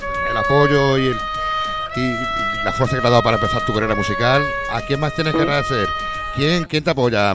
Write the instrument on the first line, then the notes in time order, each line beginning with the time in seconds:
oboe
0.00 C#5
0.95 D#5
1.89 E5
2.85 D#5
3.80 C#5
4.76 D#5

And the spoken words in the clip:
el apoyo y, el, y, y la fuerza que te ha dado para empezar tu carrera musical, ¿a quién más tienes que agradecer? ¿Quién, quién te apoya?